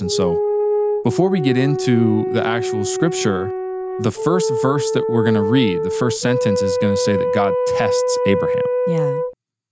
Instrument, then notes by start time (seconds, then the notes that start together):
horn
0.00 G#4
1.04 F#4
4.15 A4
6.21 B4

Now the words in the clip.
And so before we get into the actual scripture, the first verse that we're going to read, the first sentence is going to say that God tests Abraham. Yeah.